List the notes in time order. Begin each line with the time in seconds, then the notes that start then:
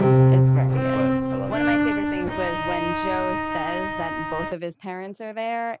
0.00 C3
0.75 C4
1.51 D4
2.28 D#4